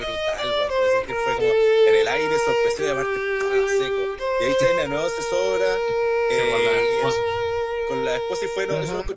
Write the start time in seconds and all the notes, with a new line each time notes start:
0.00 D#5
0.38 D5
0.69 C5
1.08 A#4
1.40 A4
2.06 A#4
2.78 G4
4.18 C5
4.85 A#4